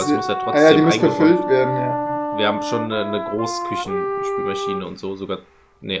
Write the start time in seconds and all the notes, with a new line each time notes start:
0.00 F#4
0.99 D4
2.89 E4
3.37 F4
3.87 G4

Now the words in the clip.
Diese- es muss ja Ah trotzdem ja, die muss befüllt werden, ja. Wir haben schon eine, eine Großküchenspülmaschine und so, sogar, nee,